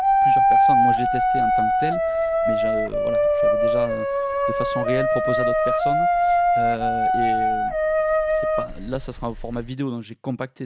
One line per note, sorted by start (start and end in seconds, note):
0.00 0.96 G5
0.96 1.91 F#5
1.91 2.88 E5
2.91 3.88 D5
3.88 4.83 C#5
4.83 5.79 D#5
5.79 6.76 F5
6.78 7.70 F#5
7.70 8.67 D#5